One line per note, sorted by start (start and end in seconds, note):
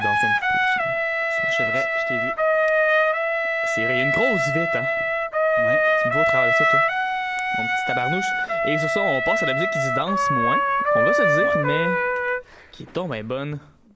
0.00 0.39 G#5
0.41 0.78 F#5
0.78 2.36 E5
2.37 3.13 D#5
3.13 5.30 E5
5.32 6.10 D#5
6.10 6.88 E5
6.88 8.46 F#5
8.48 10.06 E5
10.07 10.85 C#5
10.85 11.63 D5
11.63 12.42 B4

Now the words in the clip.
dansé un petit peu aussi là. C'est vrai, je t'ai vu. C'est vrai, il y a une grosse vite, hein? Ouais. Tu me vois au travers de ça, toi? Mon petit tabarnouche. Et sur ça, on passe à la musique qui se danse moins. On va se dire, mais qui est donc bien bonne.